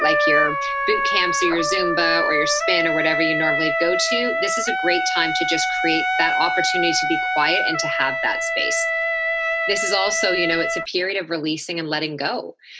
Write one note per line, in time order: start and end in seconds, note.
0.00 0.47 D5
0.47 1.51 C#5
1.57 2.60 D5
2.60 4.65 E5
4.65 7.74 F#5
7.74 10.84 E5